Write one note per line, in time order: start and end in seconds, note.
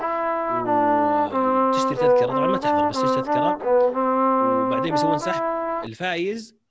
0.00 0.65 E4
0.65 1.30 D4
1.31 1.95 C4
1.95 2.28 B3
2.30 2.61 C4
2.61 2.92 D4
2.92 3.25 C4
3.25 3.57 D4
3.63 3.92 B3
3.92 4.89 C4
4.89 5.20 D4
5.20 5.85 E4